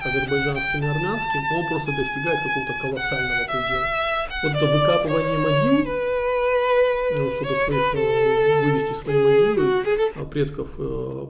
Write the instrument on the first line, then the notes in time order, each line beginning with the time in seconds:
violin
0.00 G5
0.28 F#5
0.54 G5
0.81 A5
1.85 G#5
2.96 F#5
3.47 E5
4.30 F#5
4.53 D5
5.07 C#5
5.85 B4
7.43 C#5
7.71 B4
7.95 A4
9.07 G#4
9.57 F#4
9.84 G#4
9.97 A4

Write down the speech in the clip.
азербайджанским и армянским, он просто достигает какого-то колоссального предела. Вот это выкапывание могил, ну, чтобы своих э, вывести свои могилы предков, э,